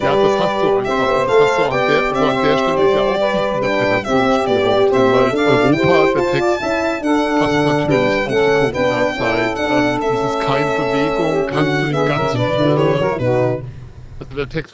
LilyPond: <<
  \new Staff \with { instrumentName = "violin" } { \time 4/4 \tempo 4 = 141 d''2 e''4 f''4 | g''4 e''4. d''4.~ | d''8 g''4 e''4 d''4 e''8~ | e''8 f''4 g''4 a''4.~ |
a''8 fis''2 g''4 fis''8~ | fis''8 g''2 fis''4 e''8~ | e''2. fis''4 | e''4 d''4 cis''4 b'4 | }
  \new Staff \with { instrumentName = "saxophone" } { \time 4/4 b'2 c''2 | d''4. c''2 b'8~ | b'4. g'2 c''8~ | c''8 d''4 c''4. d''8 e''8~ |
e''8 a'2 b'4 a'8~ | a'8 b'4 a'2~ a'8~ | a'2~ a'8 g'8 fis'4 | gis'8 ais'8 b'4. ais'8 fis'4 | }
  \new Staff \with { instrumentName = "horn" } { \time 4/4 g'2. a'4 | g'1~ | g'8 d'4 c'4 g'4.~ | g'8 a'4 g'4 f'4 e'8~ |
e'8 d'2. cis'8~ | cis'8 d'4 e'4 d'4 cis'8~ | cis'1 | b8 cis'8 d'8 e'16 fis'16 g'8 fis'16 e'16 dis'4 | }
  \new Staff \with { instrumentName = "tuba" } { \time 4/4 g2 c'8 b8 a4 | b4 c'4. g4.~ | g4. c'4 b4 c'8~ | c'8 d'4 e'4 f'4 cis'8~ |
cis'8 d'4 d4 g4 a8~ | a8 b4 cis'4 d'4 a8~ | a2. d4~ | d8 cis8 b,8 d8 e8 fis8 b,4 | }
>>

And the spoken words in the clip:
ja, das hast du einfach. Und das hast du auch an der, also an der Stelle ist ja auch viel Interpretationsspielraum drin, weil Europa, der Text passt natürlich auf die Corona-Zeit. Ähm, dieses keine Bewegung kannst du in ganz viele, also der Text